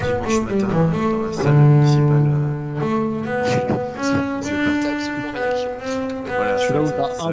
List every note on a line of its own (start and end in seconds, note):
0.00 0.23 B3
0.24 0.47 A3
0.47 0.70 G3
0.71 0.92 E3
0.92 1.38 A3
1.42 2.80 D3
2.80 3.25 A3
3.25 3.95 B3
3.96 4.43 C#4
4.43 5.34 D4
5.34 5.80 B3
5.80 6.26 C4
6.27 7.20 B3